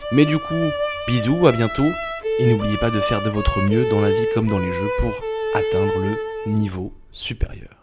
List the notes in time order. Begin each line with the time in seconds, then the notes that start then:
0.00 D5
1.47 E5
2.23 A4
2.59 D5
3.34 C#5
3.69 A4
4.46 B4
5.20 A4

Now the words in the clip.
Mais du coup, bisous, à bientôt. Et n'oubliez pas de faire de votre mieux dans la vie comme dans les jeux pour atteindre le niveau supérieur.